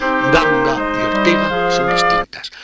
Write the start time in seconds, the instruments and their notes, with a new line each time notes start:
0.00 bassoon C4, clarinet D#4, oboe G4, flute C5
0.39 bassoon A#3
0.75 bassoon G#3, oboe C5, flute D#5
1.11 bassoon G3
1.49 bassoon F3, clarinet G#4, flute F5
1.86 oboe D5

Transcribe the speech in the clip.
Ganga y Ortega son distintas.